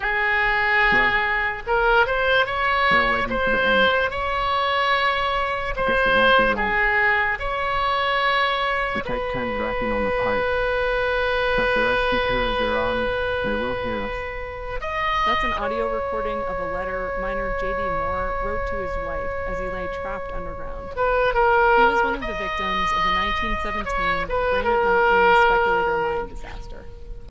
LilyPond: \new Staff \with { instrumentName = "oboe" } { \time 4/4 \tempo 4 = 73 gis'2 ais'8 c''8 cis''4 | c''4 cis''2 c''4 | gis'4 cis''2 b'4~ | b'1~ |
b'2 dis''4 cis''4~ | cis''1~ | cis''4. b'8 ais'4 dis''4~ | dis''4 cis''8 b'8 ais'2 | }